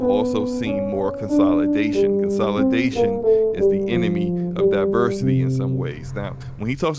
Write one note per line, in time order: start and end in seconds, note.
0.00 0.65 B3
0.66 1.29 C#4
1.29 1.93 D4
1.93 2.56 G3
2.56 2.89 C4
2.95 3.23 A#3
3.23 3.55 A3
3.59 3.91 G3
3.91 4.56 F3
4.57 5.20 G3
5.20 5.85 C3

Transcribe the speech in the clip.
also seen more consolidation. Consolidation is the enemy of diversity in some ways. Now, when he talks